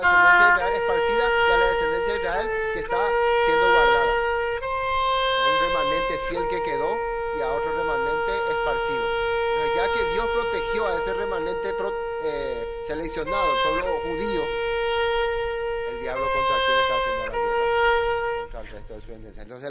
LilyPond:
\new Staff \with { instrumentName = "oboe" } { \time 4/4 \tempo 4 = 104 f'4 ais'2. | a'4 ais'2. | c''2. ais'4~ | ais'1~ |
ais'1~ | ais'2. c''4 | ais'1 | c''2 ais'2 | }